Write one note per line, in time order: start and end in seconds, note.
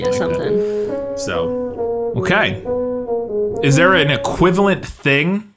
0.01 0.44 B3
0.44 0.88 G#3
0.88 1.32 C#4
1.32 1.75 B3
1.77 2.15 A#3
2.15 2.59 F#3
2.65 3.06 B3
3.06 3.27 A#3
3.27 3.49 G#3
3.53 3.70 A#3
3.70 3.92 C4
3.93 4.36 C#4
4.36 4.80 F#3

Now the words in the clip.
Yeah, like That. something. So, okay, is there an equivalent thing